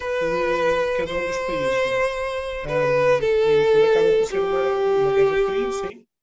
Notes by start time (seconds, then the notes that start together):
0.00 B4
1.06 C5
2.68 B4
3.20 A4
4.30 G4